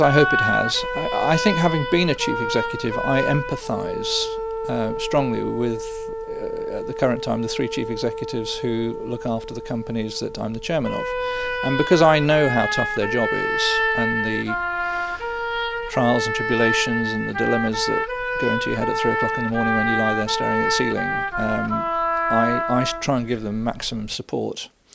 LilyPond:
\new Staff \with { instrumentName = "oboe" } { \time 4/4 \tempo 4 = 83 fis'4 b'2 ais'4 | b'4 a'2.~ | a'1~ | a'2. b'4~ |
b'4 gis'4 a'2 | f'4 ais'4 a'2 | g'8 a'8 b'4 a'4 g'4 | a'4 g'8 f'8 e'2 | }